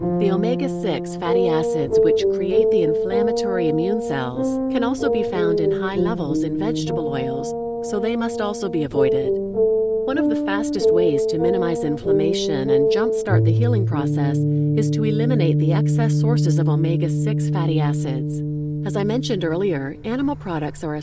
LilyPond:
\new Staff \with { instrumentName = "tuba" } { \time 4/4 \tempo 4 = 96 f2 ais4 a8 g8 | a4 ais2 c'4 | ais8 gis8 g8 f8 dis4 ais4~ | ais2~ ais16 a8 g8 a8.~ |
a16 d'4 a4 ais4 g8.~ | g16 a4 a,4 d4.~ d16~ | d1~ | d1 | }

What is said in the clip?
The omega 6 fatty acids, which create the inflammatory immune cells, can also be found in high levels in vegetable oils, so they must also be avoided. One of the fastest ways to minimize inflammation and jumpstart the healing process is to eliminate the excess sources of omega 6 fatty acids. As I mentioned earlier, animal products are a